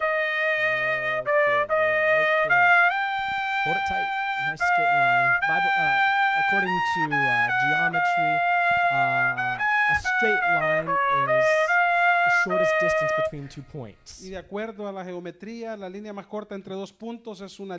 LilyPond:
\new Staff \with { instrumentName = "trumpet" } { \time 4/4 \tempo 4 = 144 dis''2. d''4 | dis''2 f''4 g''4~ | g''2. f''4~ | f''4 g''2. |
ais''4 gis''4 fis''4 f''4~ | f''2~ f''8 fis''8 gis''4 | fis''4 f''8 dis''8 cis''4 dis''4 | f''2 dis''2 | }